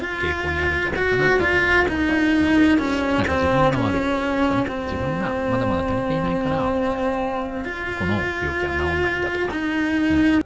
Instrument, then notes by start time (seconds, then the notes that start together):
cello
0.00 F4
0.95 F#4
1.39 F4
1.88 D#4
2.78 C#4
3.27 C4
3.73 C#4
4.67 C4
7.64 F4
9.50 D#4